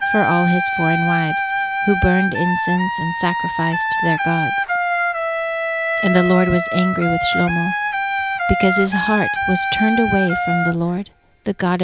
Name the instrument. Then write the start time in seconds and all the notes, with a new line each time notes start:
trumpet
0.00 G5
2.34 A5
2.78 A#5
3.72 A5
4.18 G5
4.68 F5
5.13 E5
7.00 F5
7.47 G#5
7.93 G5
8.39 F5
8.90 G#5
9.35 G5
10.28 F5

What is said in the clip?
for all his foreign wives, who burned incense and sacrificed to their gods. And the Lord was angry with Shlomo, because his heart was turned away from the Lord, the God